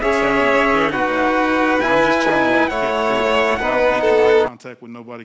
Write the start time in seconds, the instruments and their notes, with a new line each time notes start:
0.00 cello C#4, trombone G#4, violin C#5, trumpet E5
0.89 cello D#4, trombone F#4, violin B4, trumpet F#5
1.80 trombone E4, cello E4, trumpet G#5
2.27 trombone D#4
2.68 cello A3, trombone E4, violin C#5, trumpet F#5
3.59 cello B3, trombone D#4, violin B4
4.01 violin A4